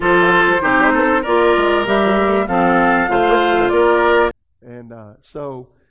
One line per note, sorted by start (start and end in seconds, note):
0.00 0.60 F3
0.00 0.59 F4
0.00 0.62 A4
0.00 1.23 C5
0.60 1.25 C4
0.60 1.22 D#4
0.60 0.93 G4
0.93 1.22 A4
1.22 1.57 A#3
1.22 1.85 F4
1.22 2.45 A#4
1.22 1.85 D5
1.57 1.86 G#3
1.85 2.48 G3
1.85 2.47 G4
1.85 2.47 E5
2.47 3.09 F3
2.47 3.08 C4
2.47 3.10 A4
2.47 3.68 F5
3.08 3.70 A3
3.08 4.31 F4
3.08 3.72 C5
3.68 4.31 A#3
3.68 4.31 A#4
3.68 4.30 D5